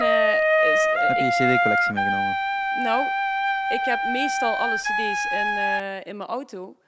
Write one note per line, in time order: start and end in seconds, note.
0.00 0.95 D#5
0.95 1.92 F5
1.95 4.83 G5
4.83 5.80 G#5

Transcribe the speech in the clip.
eh, is, eh, Heb ik- je je cd-collectie meegenomen? Nou, ik heb meestal alle cd's in, eh, in mijn auto.